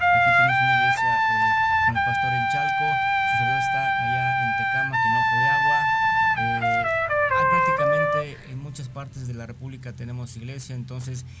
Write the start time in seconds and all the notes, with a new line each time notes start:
0.00 F5
0.48 G5
0.96 A5
1.94 G5
4.92 A5
6.36 G5
6.61 F5
6.84 E5
7.08 D5
7.30 C5
7.77 D5